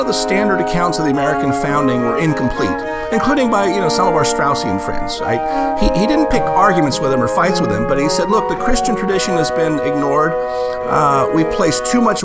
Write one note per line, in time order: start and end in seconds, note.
0.00 1.12 C4
0.00 1.13 D#4
0.00 2.53 G#4
0.00 1.13 F#5
1.12 1.68 C#4
1.12 1.69 C#4
1.12 1.66 F5
1.66 1.96 G#3
1.66 1.97 C4
1.66 2.21 D#5
1.97 2.24 A#3
1.97 2.26 C#4
2.21 2.52 C4
2.21 3.06 G#5
2.29 2.55 D#4
2.53 2.82 C#4
2.53 2.80 F4
2.53 5.75 A#4
2.80 3.36 D#4
2.80 3.39 D#4
3.10 3.37 G5
3.37 5.20 A#3
3.37 5.16 D4
3.37 5.19 F5
5.16 7.40 D#4
5.16 5.48 D#4
5.22 5.76 G5
5.48 5.76 C#4
5.76 6.04 C4
5.76 6.32 C5
5.76 6.31 G#5
6.04 6.32 A#3
6.31 6.90 D#3
6.31 6.88 C#5
6.31 6.87 G5
6.89 7.42 G#3
6.89 7.44 C5
6.89 8.01 G#5
7.42 7.98 F3
7.42 8.29 G#4
7.42 8.28 C#5
8.01 8.27 F#3
8.01 8.57 A#5
8.27 8.55 G#3
8.27 11.09 F#4
8.27 8.56 B4
8.56 8.84 A#3
8.56 8.84 C#5
8.56 9.13 F#5
8.84 9.12 F#3
8.84 9.12 A#4
9.12 10.81 B3
9.12 11.93 B4
9.12 12.20 D#5
10.81 11.09 A#3
11.09 11.35 G#3
11.09 11.65 G#4
11.35 11.63 A#3
11.65 12.20 B3
11.65 12.20 F#4
11.93 12.20 A#4